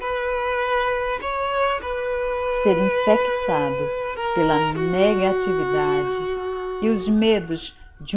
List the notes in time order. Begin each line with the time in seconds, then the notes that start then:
0.00 B4
1.21 C#5
1.81 B4
4.16 A#4
4.75 F#4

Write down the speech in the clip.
ser infectado pela negatividade e os medos de